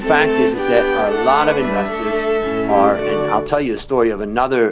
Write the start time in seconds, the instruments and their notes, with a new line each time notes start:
0.00 cello A3, viola C4, violin A4 A5
0.52 cello B3, viola D4, violin G4 G5
1.06 cello A3, violin A4 F#5
1.36 violin B4
1.60 cello G3, violin E5
1.88 cello A3, violin A4
2.42 cello A2, viola C#4
2.68 violin G4
2.93 cello D3, viola A3, violin F#4 D5